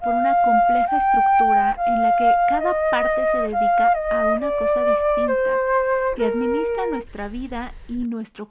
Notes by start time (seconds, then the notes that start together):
0.00 F5
0.86 G5
1.76 F5
2.59 D#5
3.52 F5
3.94 D#5
4.40 D5
5.27 C5
6.18 A#4